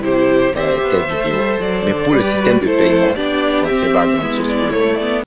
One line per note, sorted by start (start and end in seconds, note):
0.00 0.52 C3
0.00 0.52 E4
0.00 0.55 G4
0.00 0.55 C5
0.54 0.81 C4
0.54 1.06 G4
0.54 2.10 C5
0.54 1.60 E5
0.82 1.08 B3
1.09 1.31 A3
1.09 2.09 A4
1.31 1.57 G3
1.60 1.85 F#3
1.60 2.64 D5
1.85 2.11 D3
2.09 2.63 G3
2.09 2.35 G4
2.09 2.62 B4
2.39 2.62 F#4
2.62 3.16 A3
2.62 3.14 E4
2.62 3.15 A4
2.62 3.15 C5
3.15 3.68 B3
3.15 3.68 D4
3.15 4.19 G4
3.15 3.64 D5
3.64 4.20 C4
3.64 4.42 E5
4.20 4.72 G#3
4.20 4.72 B3
4.20 5.24 E4
4.48 4.70 D5
4.70 4.98 A3
4.70 5.24 A3
4.70 4.95 C#5
4.95 5.24 B3
4.95 5.22 D5